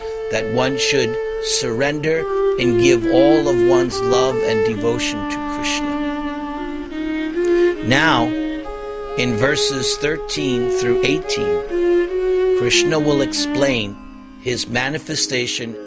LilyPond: \new Staff \with { instrumentName = "viola" } { \time 4/4 \tempo 4 = 139 a'1~ | a'4 g'4 f'4 e'4 | f'4 g'4 a'4 d'4~ | d'1 |
dis'4 f'4 dis'2 | gis'1 | fis'2 gis'4 f'4 | fis'4. f'8 dis'4 d'4 | }